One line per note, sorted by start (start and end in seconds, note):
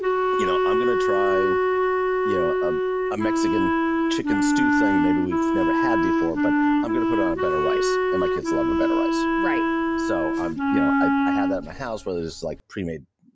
0.00 3.16 F#4
3.17 4.22 E4
4.22 5.27 D4
5.27 6.33 E4
6.33 6.85 D4
6.85 7.35 E4
7.35 8.40 F#4
8.42 10.53 E4
10.55 11.60 C#4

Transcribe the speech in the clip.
you know, I'm going to try you know, a, a Mexican chicken stew thing maybe we've never had before, but I'm going to put it on a better rice. And my kids love a better rice. Right. So I'm, you know, I, I have that in my house, whether it's like pre-made